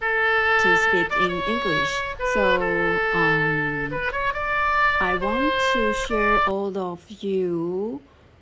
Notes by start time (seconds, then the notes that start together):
0.01 A4
1.10 D5
1.28 C#5
2.19 B4
2.59 A4
3.91 B4
4.11 C#5
4.33 D5
5.20 C5
6.09 D5